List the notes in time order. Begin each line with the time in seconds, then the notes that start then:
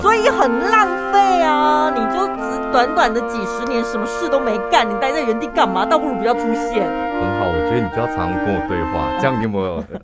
0.00 A3 C4 F4 A4
0.39 A#3
0.79 C4 G4
1.59 E4
2.34 A3 F4 D#5
3.15 A#3 D5
5.51 A3 C4 F5
6.29 A#3 D4 A#4
6.70 C4 D#4
7.07 D4 F4
7.49 A#3 D4
7.90 D#4 G5
8.29 D4
8.66 C4 C5 A5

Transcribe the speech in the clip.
所以很浪费啊！你就只短短的几十年，什么事都没干，你待在原地干嘛？倒不如不要出现。很好，我觉得你就要常常跟我对话， 这样你有没有？